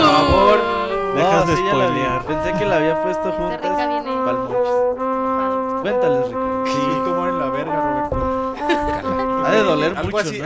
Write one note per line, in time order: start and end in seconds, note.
0.00 0.89 F4
0.89 1.34 G4
1.34 2.24 F4
2.28 3.61 D#4
3.61 4.04 D4
4.04 4.49 C4
4.51 4.96 B3
4.96 5.86 C4
5.87 6.31 B3
6.31 7.66 C4
7.68 8.11 D4
8.11 8.56 C4
8.59 9.01 D4
9.01 9.91 C4